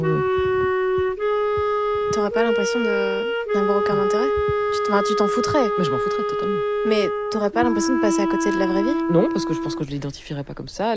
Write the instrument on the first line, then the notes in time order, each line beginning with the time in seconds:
clarinet
0.00 F#4
1.16 G#4
2.30 A#4
3.46 G#4
7.53 E4